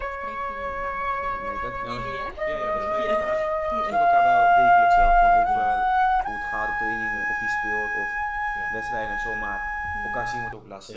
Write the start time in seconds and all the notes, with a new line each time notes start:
0.00 C#5
2.36 D#5
3.91 F5
5.44 F#5
6.24 G#5